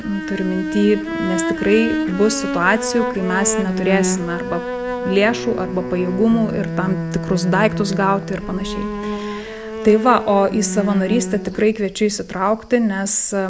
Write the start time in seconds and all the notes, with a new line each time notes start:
0.00 D#4
1.05 E4
1.55 D#4
2.10 C#4
2.62 B3
3.16 A3
3.66 F#3
4.17 B3
5.22 B2
6.29 E3
8.39 G#3
9.43 A3
10.47 F#3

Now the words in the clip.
turiu mintį, nes tikrai bus situacijų, kai mes neturėsime arba lėšų arba pajėgumų ir tam tikrus daiktus gauti ir panašiai. Tai va, o į savanorystę tikrai kviečiu įsitraukti, nes,